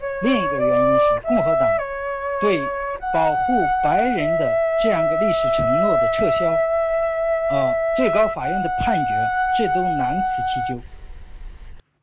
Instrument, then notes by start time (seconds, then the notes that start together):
flute
0.00 C#5
0.59 D5
1.24 E5
1.78 C#5
2.99 F#5
4.17 E5
8.38 F#5